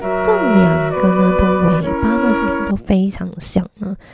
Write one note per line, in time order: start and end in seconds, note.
0.00 0.92 F#3
0.00 1.81 F#4
0.00 0.91 A#4
0.00 0.90 E5
0.90 1.80 B3
0.90 1.82 B4
0.90 1.81 D5
1.80 2.70 C#4
1.80 2.71 E4
1.80 2.71 A#4
1.80 2.71 C#5